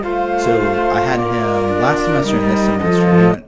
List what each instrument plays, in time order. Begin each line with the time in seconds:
0.00 cello A3, saxophone F4, viola C5, flute F5
1.15 cello A#3, viola A#4, flute D5
1.68 cello D4
2.23 cello G3, saxophone D#4, flute D#5
2.80 cello F3, saxophone F4, viola A4